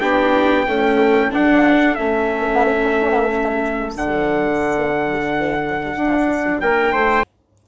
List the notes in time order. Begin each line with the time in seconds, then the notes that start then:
0.00 B3 D4 G4 G5
0.66 A3 C#4 A4
1.31 D4 F#5
1.95 A3 C#4 E5
3.95 D3 D4 F#5
5.96 D4
6.60 A#3 A#4 G5
6.92 A3 C5